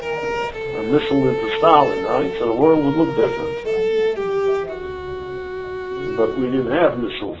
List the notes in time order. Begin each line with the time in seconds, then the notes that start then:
0.00 A#4
0.53 A4
2.61 A#4
3.64 A4
4.16 G4
4.68 F#4